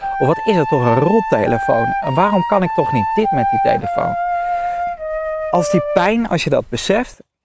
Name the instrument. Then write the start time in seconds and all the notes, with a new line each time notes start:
flute
0.00 G5
0.29 A5
1.45 G5
2.02 A#5
2.63 A5
3.22 G5
3.81 F5
4.97 D#5
5.52 D5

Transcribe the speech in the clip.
Of wat is het toch een rottelefoon? En waarom kan ik toch niet dit met die telefoon? Als die pijn, als je dat beseft,